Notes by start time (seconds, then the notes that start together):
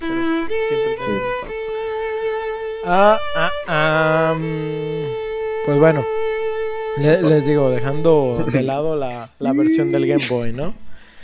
0.01 E4
0.48 A4
0.96 B4
1.47 A4
2.92 D5
3.67 C#5
3.91 B4
4.40 A4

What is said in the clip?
Pero Paco siempre Sí. teniendo TOC. Ah, ah, ah, pues bueno, le- les digo, dejando de lado la, la versión del Game Boy, ¿no?